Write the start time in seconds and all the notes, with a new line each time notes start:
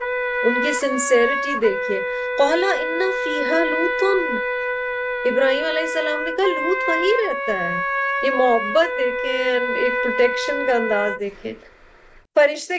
0.00 B4
0.80 C#5
1.63 B4
6.42 C5
7.20 C#5
8.81 B4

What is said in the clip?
ان کی سنسیرٹی دیکھیے۔ قالا ان فیہا لوتن ابراہیم علیہ السلام نے کہا لوت وہی رہتا ہے۔ یہ محبت دیکھیں ایک پروٹیکشن کا انداز دیکھیں۔ فرشتے